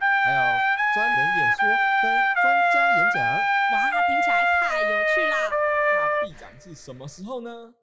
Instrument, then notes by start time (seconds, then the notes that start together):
trumpet
0.00 G5
0.77 G#5
1.58 G5
2.35 F5
3.13 G5
3.92 F5
4.69 D#5
5.50 D5